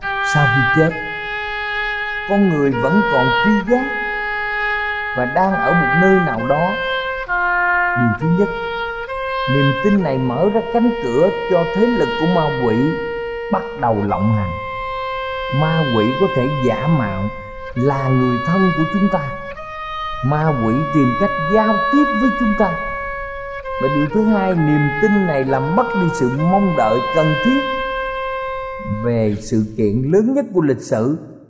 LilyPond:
\new Staff \with { instrumentName = "oboe" } { \time 4/4 \tempo 4 = 66 g'4 gis'2 ais'4 | gis'2 g'4 c''4 | f'4 ais'4 c''4 ais'4~ | ais'2.~ ais'8 c''8~ |
c''2.~ c''8 cis''8~ | cis''4. dis''4 cis''4.~ | cis''2 c''8 ais'8 gis'4 | ais'4 c''2. | }